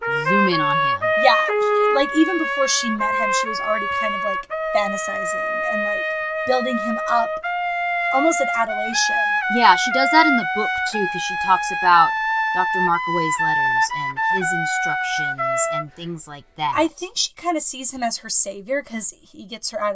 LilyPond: \new Staff \with { instrumentName = "trumpet" } { \time 4/4 \tempo 4 = 121 ais'8 c''8 cis''4 dis''4 gis'4 | cis''2 c''4 cis''4~ | cis''4 dis''2.~ | dis''2. f''4~ |
f''4. fis''8 gis''4 fis''4 | f''4 fis''4 gis''2 | a''2 b''4 a''4 | b''8 a''8 fis''2 e''4 | }